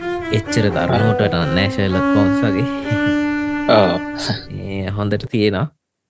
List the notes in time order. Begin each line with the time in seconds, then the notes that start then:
0.00 F4
0.21 E4
0.46 D4
0.72 C4
0.94 B3
1.42 C4
1.89 C#4
2.84 D4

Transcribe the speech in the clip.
එච්චර දරුණුවට නෑ ශර්ල කෝම්සගේ හොඳට තියෙනවා.